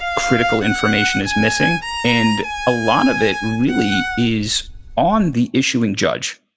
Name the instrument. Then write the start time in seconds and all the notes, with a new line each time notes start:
violin
0.00 F5
0.60 F#5
1.24 G#5
1.81 A#5
2.42 G#5
3.68 F#5